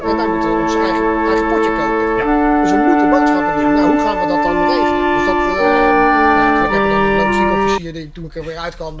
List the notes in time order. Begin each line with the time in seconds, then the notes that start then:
0.00 A3 E4 A4 C#5
2.22 D4 F#5
3.34 A5
4.44 F4 D5
5.57 A#3 D4 G5
6.12 A3
6.68 G3 G4 A#5
7.25 F4
7.52 G4